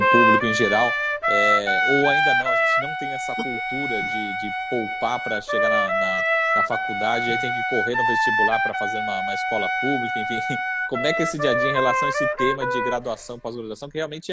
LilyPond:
\new Staff \with { instrumentName = "trumpet" } { \time 4/4 \tempo 4 = 148 c''4 d''2 e''4 | fis''4 g''4 e''4 fis''4~ | fis''1~ | fis''4. d''4 e''4.~ |
e''8 fis''2. a''8~ | a''4 g''8 fis''2~ fis''8~ | fis''2. e''4 | d''4 c''4 d''8 c''8 b'4 | }